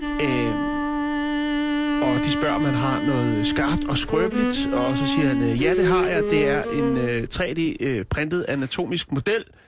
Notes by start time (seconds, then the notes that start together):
0.00 D4
4.08 A3
4.32 B3
4.54 C#4
5.59 F#3
6.11 G#3
6.64 A#3